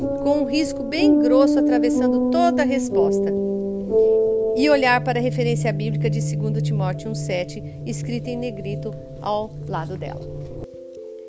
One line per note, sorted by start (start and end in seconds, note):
0.00 0.97 C#4
0.98 1.94 D4
1.94 2.90 B3
2.90 3.87 G3
3.89 4.83 A3
4.83 10.64 D3